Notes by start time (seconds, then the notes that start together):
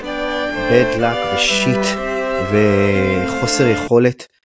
0.00 B3 D4 D5 G5
0.51 A3 C5
0.99 B3 G4 D5 F5
1.47 G3 B4 E5
1.95 C4 C5
2.46 A#3
2.91 A3 C4 F5
3.44 D4